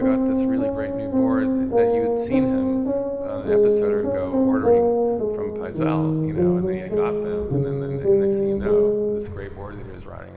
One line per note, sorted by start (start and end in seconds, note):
0.00 0.58 C4
0.58 1.11 C#4
1.11 1.69 C4
1.71 2.29 A#3
2.31 2.85 C4
2.85 3.43 C#4
3.45 4.03 G#3
4.03 4.31 C#4
4.31 4.60 C4
4.63 5.19 A#3
5.19 5.74 G#3
5.74 6.32 D#3
6.36 6.61 F3
6.61 6.90 F#3
6.90 7.47 G#3
7.51 8.03 C#3
8.03 8.61 G3
8.64 9.22 G#3